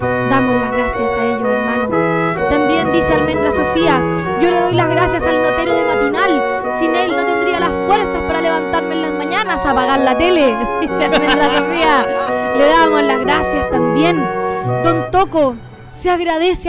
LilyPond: <<
  \new Staff \with { instrumentName = "trumpet" } { \time 4/4 \tempo 4 = 127 dis''4. e''8 fis''4 dis''4 | e''4 fis''4 dis''4 e''8 dis''8 | cis''2 b'4 dis''4 | f''4 fis''4 dis''4 f''4 |
fis''1 | ais''4 gis''2 fis''4~ | fis''4 cis''4 dis''4 e''4 | dis''4 cis''2 dis''4 | }
  \new Staff \with { instrumentName = "horn" } { \time 4/4 b'2 cis''4 b'4~ | b'4 cis''4 b'2~ | b'4 ais'4 fis'4 b'4~ | b'4 cis''4 b'8 ais'8 gis'4 |
ais'1 | cis''4 dis''4 cis''8 gis'8 ais'4~ | ais'4 cis''4 b'4. ais'8 | b'2 ais'4 b'4 | }
  \new Staff \with { instrumentName = "trombone" } { \time 4/4 fis'1 | gis'4 fis'2 e'8 fis'8 | gis'4 fis'8 e'8 dis'4 fis'4 | gis'4 fis'2 cis'4~ |
cis'1 | fis'2 f'4 cis'4~ | cis'4 fis'2 e'4 | fis'4 gis'4 fis'2 | }
  \new Staff \with { instrumentName = "tuba" } { \time 4/4 b,4 b4 ais4 b4 | e4 ais4 b8 ais8 gis8 fis8 | e4 fis4 b,4 b4 | ais8 gis8 ais4 b4 cis'4 |
fis1~ | fis8 ais8 b4 cis'4 fis4~ | fis4 ais4 b8 ais8 gis4 | fis4 e4 fis4 b,4 | }
>>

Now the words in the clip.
Damos las gracias a ellos, hermanos. También dice Almendra Sofía, yo le doy las gracias al notero de matinal. Sin él no tendría las fuerzas para levantarme en las mañanas a apagar la tele. Dice Almendra Sofía. Le damos las gracias también. Don Toco, se agradece